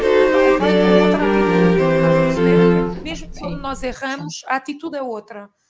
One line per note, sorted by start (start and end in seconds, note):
0.00 0.58 D#4
0.00 0.32 F#4
0.00 0.29 A4
0.00 0.60 C5
0.32 0.59 G4
0.32 0.61 G4
0.58 1.17 F#3
0.58 1.77 D4
0.58 1.17 A4
0.58 1.18 D5
1.18 1.47 G3
1.18 2.33 G4
1.18 1.77 A#4
1.47 1.76 F3
1.77 2.35 E3
1.77 2.93 C4
1.77 2.35 C5
2.33 2.94 F3
2.33 2.92 F4
2.33 2.93 A4